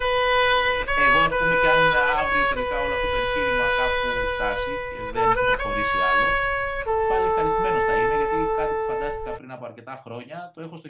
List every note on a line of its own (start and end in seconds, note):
0.00 0.86 B4
0.86 1.29 C#5
1.30 2.16 B4
2.16 2.55 C#5
2.55 5.12 B4
5.15 5.35 A4
5.35 5.57 B4
5.58 6.86 C#5
6.86 9.39 A4